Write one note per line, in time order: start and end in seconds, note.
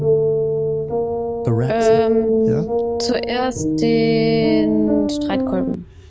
0.00 0.88 A3
0.89 1.78 A#3
1.79 2.67 A3
2.67 3.55 A#3
3.56 4.41 D#3
4.41 4.85 D#4
4.86 5.31 D4
5.31 5.74 C4